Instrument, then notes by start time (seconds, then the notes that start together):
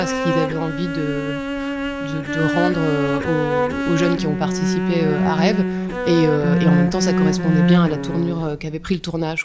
cello
0.00 C4
0.52 C#4
2.26 D4
2.73 C#4
3.23 B3
3.70 C#4
4.17 F#3
5.91 B3
6.42 F3
6.92 F#3
7.38 F3
7.89 C#3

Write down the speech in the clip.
à ce qu'ils avaient envie de, de, rendre aux, jeunes qui ont participé à Rêve, et, et, en même temps, ça correspondait bien à la tournure qu'avait pris le tournage,